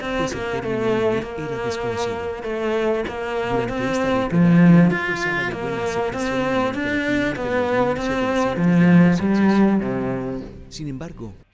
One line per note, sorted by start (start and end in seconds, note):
0.00 0.31 C4
0.33 0.63 A#3
0.63 1.22 A3
1.22 2.42 A#3
2.42 3.04 A3
3.08 3.68 A#3
3.68 4.29 C4
4.31 4.90 F3
4.90 5.52 F4
5.52 6.13 A#3
6.13 6.74 C4
6.74 7.35 D4
7.35 7.96 B3
7.96 8.56 C4
8.56 9.17 F3
9.19 9.79 G3
9.79 10.41 C3